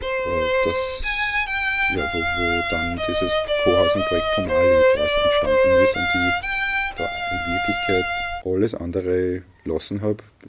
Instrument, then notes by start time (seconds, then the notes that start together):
violin
0.01 C5
1.03 G#5
1.46 G5
1.97 F5
2.97 D#5
3.47 D5
3.96 D#5
4.48 C5
4.97 D5
5.45 C5
5.93 F5
6.41 G5
6.97 F5